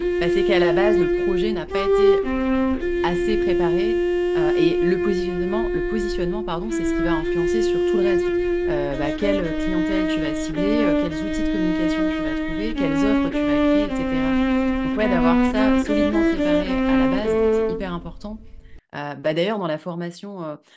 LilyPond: \new Staff \with { instrumentName = "viola" } { \time 4/4 \tempo 4 = 108 f'2. g'4 | c'4 f'2.~ | f'1 | e'4 f'2. |
dis'8 d'8 dis'2 d'4 | dis'2. cis'4 | d'4 c'2 b4 | c'8 d'8 e'8 d'8 c'4 a4 | }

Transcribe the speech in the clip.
bah, c'est qu'à la base le projet n'a pas été assez préparé. Euh, et le positionnement, le positionnement, pardon, c'est ce qui va influencer sur tout le reste. Euh, bah, quelle clientèle tu vas cibler, euh, quels outils de communication tu vas trouver, quelles offres tu vas créer, etc. Donc ouais, d'avoir ça solidement préparé à la base, c'est hyper important. Bah d'ailleurs, dans la formation